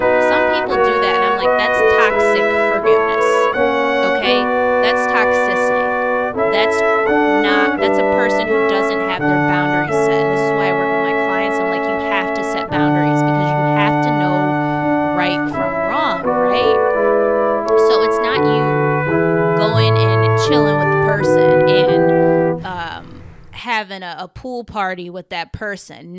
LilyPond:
<<
  \new Staff \with { instrumentName = "trumpet" } { \time 4/4 \tempo 4 = 85 b'4 cis''4 dis''4 e''4 | cis''4 fis''4 d''2~ | d''4 e''4 fis''4 e''4~ | e''4 fis''4 e''2~ |
e''2 fis''2~ | fis''2 e''4 d''4~ | d''4 cis''4 b'2 | cis''4 d''4 b'4 g'4 | }
  \new Staff \with { instrumentName = "horn" } { \time 4/4 fis'2 b'2 | a'8 b'8 cis''4 b'2~ | b'4 a'2 b'4 | a'1~ |
a'1~ | a'2. b'4~ | b'4 a'2 gis'4 | a'4. g'8 fis'4 e'4 | }
  \new Staff \with { instrumentName = "trombone" } { \time 4/4 dis'4 fis'2 e'4~ | e'4 cis'4 fis'2~ | fis'4 e'4 d'8 cis'8 d'4 | cis'4 d'4 cis'2~ |
cis'2 d'2~ | d'2 e'4 fis'4 | e'2 fis'4 e'4~ | e'4 d'4 b2 | }
  \new Staff \with { instrumentName = "tuba" } { \time 4/4 b4 ais4 b8 a8 gis4 | a4 ais4 b2~ | b4 cis'4 d'4 g4 | a4 d4 a2~ |
a2 d2~ | d4 d'4 cis'4 b8 a8 | gis4 a4 d4 e4 | a,4 d4 dis4 e4 | }
>>